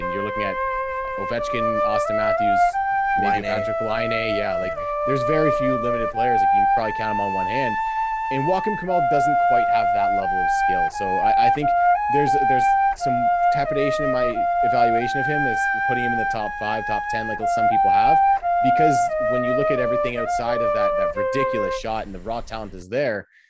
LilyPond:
\new Staff \with { instrumentName = "flute" } { \time 4/4 \tempo 4 = 88 c''2 d''4 e''8 f''8 | g''4 e''2 d''4~ | d''4 g''4 a''2~ | a''4 f''2 g''4 |
gis''8 g''8 f''8 gis''8 g''4 f''4 | dis''4 f''4 g''2 | gis''4. f''8 g''4 f''4 | dis''4 d''8 dis''16 f''16 d''4 c''4 | }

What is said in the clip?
And you're looking at Ovechkin, Auston Matthews, maybe Laine. Patrik Laine. Yeah, like yeah. there's very few limited players. Like you can probably count them on one hand. And Joakim Kemell doesn't quite have that level of skill. So I, I think there's there's some trepidation in my evaluation of him is putting him in the top five, top 10, like some people have. Because when you look at everything outside of that, that ridiculous shot and the raw talent is there,